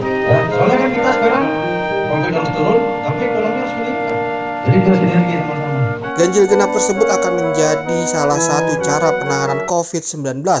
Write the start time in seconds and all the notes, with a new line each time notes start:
0.00 C4 D#4 G4 D#5
0.25 A#3
0.46 G#3 C5 F5
0.91 A#3 D4 A#4
1.38 D#3 D#4 G5
1.61 F3
1.90 G3
2.09 D#3
2.31 A#3 D4 F5
6.02 C#4 F#5
6.46 B3 D4 B4
6.92 A#3 C#4 C#5
7.40 E4
7.84 B3 D#4 B4
8.31 E3 E4 G#5
8.55 D#4
8.77 F#3 C#4 F#5
8.99 B3
9.23 C#4 A#4
9.47 E5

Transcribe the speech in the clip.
Ya, soalnya kan kita sekarang Covid harus turun, tapi ekonomi harus meningkat. Jadi kita sinergi sama-sama. Ganjil genap tersebut akan menjadi salah satu cara penanganan COVID-19